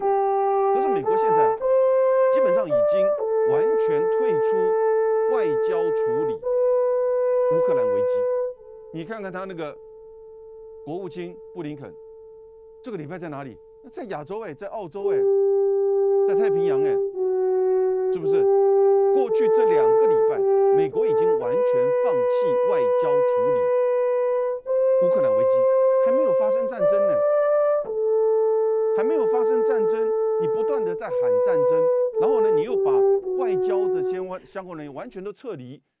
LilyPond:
\new Staff \with { instrumentName = "horn" } { \time 4/4 \tempo 4 = 56 g'4 a'8 c''4 d''8 a'4~ | a'2 b'2 | a'1~ | a'2 g'2 |
fis'4 g'4 a'4 g'8 a'8 | b'2. c''4~ | c''4 d''4 a'2~ | a'4 b'4 a'8 g'8 fis'4 | }